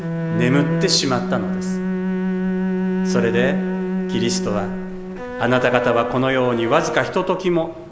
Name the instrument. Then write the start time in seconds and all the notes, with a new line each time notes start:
cello
0.00 E3
0.98 F#3
5.17 B3
6.15 A#3